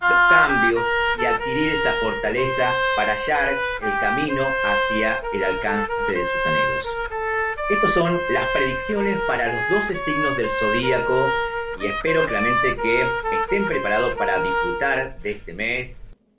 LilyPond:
\new Staff \with { instrumentName = "oboe" } { \time 4/4 \tempo 4 = 127 f'4 g'8 ais'4 a'8 ais'4~ | ais'4 c''2 b'4 | g'4 c''2 ais'4 | a'8 ais'8 c''4. ais'8 a'4 |
d''4 c''2 ais'4 | gis'4 cis''4 c''4 ais'4~ | ais'4 dis''8 c''8 d''4 ais'4 | a'8 ais'8 c''4 ais'2 | }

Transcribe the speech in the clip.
los cambios y adquirir esa fortaleza para hallar el camino hacia el alcance de sus anhelos. Estas son las predicciones para los 12 signos del zodíaco y espero claramente que estén preparados para disfrutar de este mes